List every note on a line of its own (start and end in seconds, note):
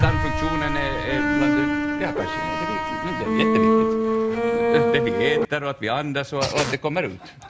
0.00 1.08 D#4
1.08 2.17 D4
2.18 3.25 D#4
3.25 4.34 A3
4.34 5.43 A#3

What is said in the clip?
Tarmfunktionen är, är bland det, ja kanske är det, det är jätteviktigt. Det vi äter och att vi andas och, och att det kommer ut.